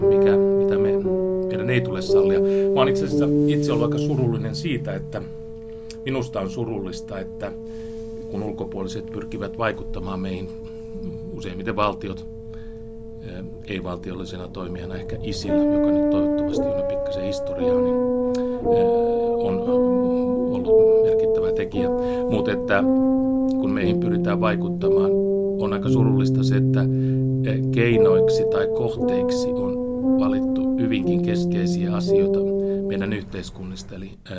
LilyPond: \new Staff \with { instrumentName = "tuba" } { \time 4/4 \tempo 4 = 58 g4 fis4 g4 d4 | a1~ | a1~ | a2. d'4 |
cis'4 b4 ais4 b4 | a4 b4 c'4 f4 | g4 c2 a4 | b4 c'4 f4 g4 | }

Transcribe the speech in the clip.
mikä, mitä me, meidän ei tule sallia. Mä olen itse asiassa itse ollut aika surullinen siitä, että minusta on surullista, että kun ulkopuoliset pyrkivät vaikuttamaan meihin, useimmiten valtiot, ei-valtiollisena toimijana ehkä ISIL, joka nyt toivottavasti on jo pikkasen historiaa, niin on ollut merkittävä tekijä. Mutta että kun meihin pyritään vaikuttamaan, on aika surullista se, että keinoiksi tai kohteiksi on valittu hyvinkin keskeisiä asioita meidän yhteiskunnista, eli